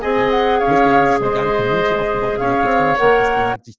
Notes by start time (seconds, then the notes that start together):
0.00 C4 G#4 D#5 G#5
0.30 F#5
0.59 C#4 C#5 F5
1.20 G#3 C5 D#5
2.37 C#4 C#5 F5
2.64 C4
2.97 A#3 A#4 F#5